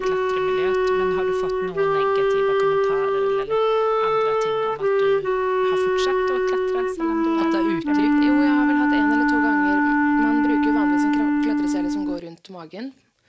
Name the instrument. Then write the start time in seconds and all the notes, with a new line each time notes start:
clarinet
0.00 F#4
1.74 G4
3.47 A4
4.79 G4
5.21 F#4
6.96 E4
7.82 D4